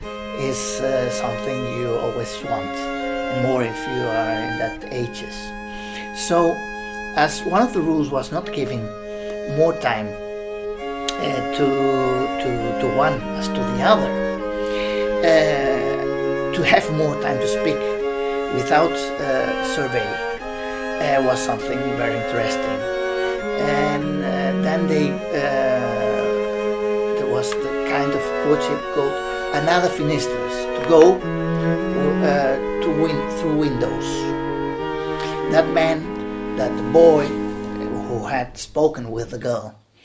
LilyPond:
<<
  \new Staff \with { instrumentName = "violin" } { \time 4/4 \tempo 4 = 50 dis''2 f''4 g''4 | gis''2. dis''4~ | dis''4 f''2 dis''8 cis''8 | c''4 cis''4 dis''4 f''4 |
g''4 gis''4 f''4 fis''8 f''8 | dis''2. e''4 | fis''4 dis''4 cis''4 b'4 | ais'2 gis'2 | }
  \new Staff \with { instrumentName = "violin" } { \time 4/4 c''2 cis''8 c''8 ais'4 | c''1~ | c''4 cis''4. c''8 ais'4 | gis'2 c''4 cis''4~ |
cis''4 dis''4 cis''2~ | cis''4 c''2 cis''4~ | cis''4 b'8 ais'8 gis'2~ | gis'4 g'4 dis'2 | }
  \new Staff \with { instrumentName = "viola" } { \time 4/4 gis'2. dis'4~ | dis'2. gis'4~ | gis'2 cis'4 dis'4~ | dis'4 f'4 gis'2 |
ais'4 gis'2 fis'8 gis'8 | ais'4 gis'2. | fis'2 e'4 dis'4 | e'4 dis'8 cis'8 b2 | }
  \new Staff \with { instrumentName = "cello" } { \time 4/4 gis2 cis'4 dis'4 | gis1~ | gis4 cis'4 ais8 gis8 g4 | gis4 cis4 gis4 cis'4 |
c'8 ais8 c'4 cis'8 c'8 ais8 gis8 | fis4 gis2 cis'8 b8 | ais4 b4 e8 fis8 gis4 | cis4 dis4 gis,2 | }
>>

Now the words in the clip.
is uh, something you always want, and more if you are in that ages. So, as one of the rules was not giving more time uh, to to to one as to the other, uh, to have more time to speak without uh, survey uh, was something very interesting. And uh, then they there was the kind of courtship called another finestres to go uh, to win through windows. That meant that the boy who had spoken with the girl